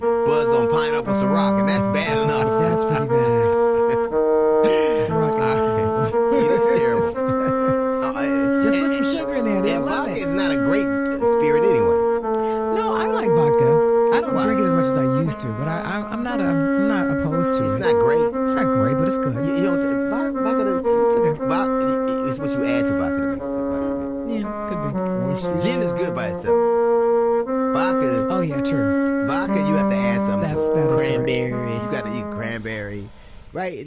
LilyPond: \new Staff \with { instrumentName = "bassoon" } { \time 4/4 \tempo 4 = 59 ais4 g4 a4 ais4 | dis4 a4 ais4 c'4 | cis'4 cis4 cis'4 ais4 | a4 ais4 c'4 gis4 |
cis'4 c'8 ais8 c'4 cis'4 | c'8 ais8 c'4 cis'4 cis4 | gis8 fis8 f4 ais4 c'4 | cis'4 g4 dis4 gis4 | }